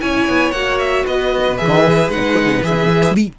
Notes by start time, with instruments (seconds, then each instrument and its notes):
0.00 cello C#4, viola E4, violin C#5 G#5
0.27 cello B3
0.51 cello A#3, viola F#4, violin F#5
0.79 violin E5
1.04 cello B3, violin B4 D#5
1.57 cello E3, viola G#4, violin E5
2.08 cello G#3, viola D#4, violin F#5
2.63 cello E3, viola G#4, violin E5